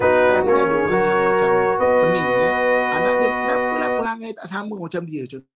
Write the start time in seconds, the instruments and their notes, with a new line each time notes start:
0.00 tuba B3, trombone D#4, horn F#4, trumpet B4
0.45 tuba A#3, trombone C#4, trumpet C#5
0.67 horn G#4
0.88 tuba F#3, trombone F#4, horn A#4
1.78 tuba B3, horn B4, trumpet D#5